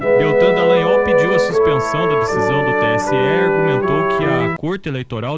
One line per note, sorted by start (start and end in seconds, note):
0.00 1.51 G#3
0.00 1.53 B3
0.00 1.51 B4
0.00 0.75 E5
0.75 1.51 D5
1.51 2.27 A3
1.51 2.30 E4
1.51 3.03 A4
1.51 2.27 C#5
2.27 3.06 F#3
2.27 3.82 D4
2.27 3.03 D5
3.04 3.81 G3
3.04 4.56 G4
3.04 3.81 B4
3.81 4.19 F#3
3.81 4.56 E4
3.81 4.19 C#5
4.21 4.56 E3
4.21 4.39 D5
4.39 4.56 E5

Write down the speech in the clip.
Deltan Dallagnol pediu a suspensão da decisão do TSE e argumentou que a Corte Eleitoral